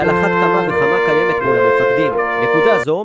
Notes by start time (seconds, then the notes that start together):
0.00 F3 F4 A4 C5
0.69 A#3 A#4 D5
1.40 A3 C5
2.12 A#3 A#4 D5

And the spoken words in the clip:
על אחת כמה וכמה קיימת מול המפקדים. נקודה זו